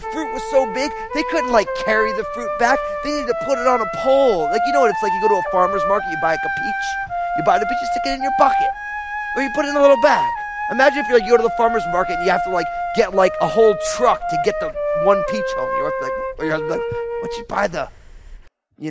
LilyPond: \new Staff \with { instrumentName = "flute" } { \time 4/4 \tempo 4 = 110 a'2 b'4 c''4 | d''2 e''2 | f''4 a''4 d''4 g''4~ | g''4 f''2 g''4 |
gis''2 ais''4 gis''4~ | gis''8 fis''8 f''2. | dis''2 f''8 dis''8 d''4 | c''2 ais'2 | }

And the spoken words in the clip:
fruit was so big, they couldn't like carry the fruit back. They needed to put it on a pole. Like, you know what it's like? You go to a farmer's market, you buy like a peach. You buy the peach, you stick it in your bucket. Or you put it in a little bag. Imagine if you're like, you go to the farmer's market and you have to like get like a whole truck to get the one peach home. Your wife be like, or your husband be like, what'd you buy the you